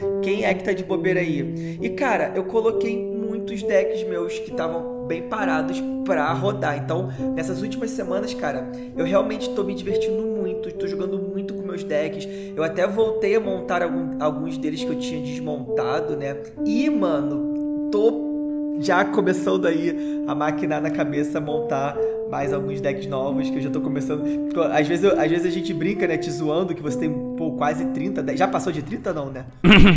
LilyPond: \new Staff \with { instrumentName = "tuba" } { \time 4/4 \tempo 4 = 67 g8 fis8 e4 fis4 g4 | a4 b4 c'4 c4 | c'4 b4 c'8 b8 a4 | g2~ g8 a8 b8 c'8~ |
c'8 b4 a4 d'4.~ | d'1 | ais8 a8 g4 c'4 d'4 | e'4 f'4 b4 c'4 | }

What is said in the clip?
quem é que tá de bobeira aí? E cara, eu coloquei muitos decks meus que estavam bem parados pra rodar. Então, nessas últimas semanas, cara, eu realmente tô me divertindo muito, tô jogando muito com meus decks. Eu até voltei a montar algum, alguns deles que eu tinha desmontado, né? E, mano, tô já começando aí a maquinar na cabeça, montar mais alguns decks novos que eu já tô começando. Às vezes, eu, às vezes a gente brinca, né, te zoando, que você tem pô, quase 30 Já passou de 30 não, né?